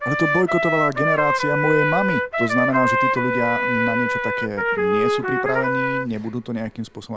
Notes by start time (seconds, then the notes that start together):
0.00 D5
0.47 E5
0.95 D5
1.17 C5
1.39 B4
2.32 E5
2.49 D5
2.73 C5
3.15 B4
4.56 A#4
4.77 G#4
5.22 F#4
5.44 G#4
5.54 A#4
5.63 B4